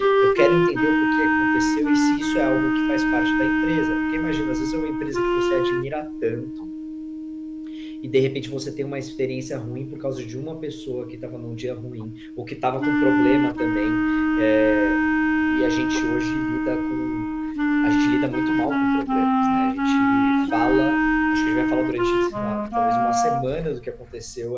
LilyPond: \new Staff \with { instrumentName = "clarinet" } { \time 4/4 \tempo 4 = 82 g'8 f'8 dis'4. d'8 dis'4~ | dis'2. f'4 | dis'1~ | dis'1~ |
dis'4. d'4 dis'4.~ | dis'1 | d'4 dis'8 cis'8 c'4 cis'4 | dis'2 f'8 gis8 ais4 | }